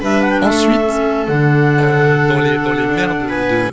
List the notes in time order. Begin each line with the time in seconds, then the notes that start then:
0.00 G3 D4 B4 E5
0.21 F#5
0.30 G5
0.42 A3 A4 E5
0.85 C#4
1.27 D3 D4 F#5
2.88 D4
3.28 B3 B4 G#5